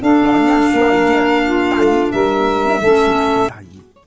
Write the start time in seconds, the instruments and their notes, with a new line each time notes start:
0.00 clarinet D4, tuba D4, saxophone A4, violin F5
0.73 tuba A#3, saxophone A#4
1.43 saxophone F4
1.76 tuba A3
2.11 tuba G3, saxophone A#4, violin E5
2.80 tuba A3, clarinet C#4, saxophone A4